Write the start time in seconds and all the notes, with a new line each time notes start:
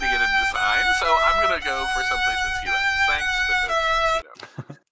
0.00 G5
0.54 F#5
1.04 E5
1.61 F#5
2.65 G5
3.18 F#5
3.68 E5